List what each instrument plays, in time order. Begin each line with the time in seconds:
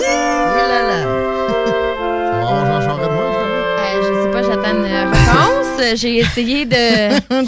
0.00 bassoon B3, clarinet D4, oboe D5, flute F5
0.51 clarinet G4
0.99 bassoon C4, oboe C5, flute E5
1.47 bassoon A#3
1.94 bassoon A3, clarinet F4, flute F5
2.46 bassoon G3, clarinet G4, oboe B4
2.93 bassoon F3, clarinet A4, oboe C5, flute E5
3.43 flute D5
3.90 bassoon G3, clarinet G4
4.41 oboe B4
4.65 clarinet F4
4.86 bassoon C3, clarinet E4, oboe G4, flute C5